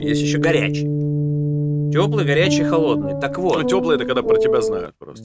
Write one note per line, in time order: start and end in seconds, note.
0.00 2.42 D3
2.43 3.00 D4
3.00 3.61 C#4
3.61 4.21 B3
4.24 4.85 A3